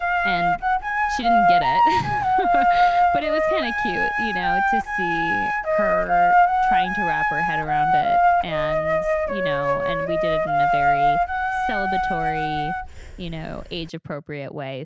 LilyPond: \new Staff \with { instrumentName = "flute" } { \time 4/4 \tempo 4 = 149 f''4. fis''8 gis''4 f''4 | ais''4 gis''8 fis''8 f''2 | dis''4 gis''2 g''4 | gis''2 dis''4 f''4 |
fis''4 gis''2 fis''4 | f''4 dis''2 cis''4~ | cis''4 dis''4 f''2 | fis''1 | }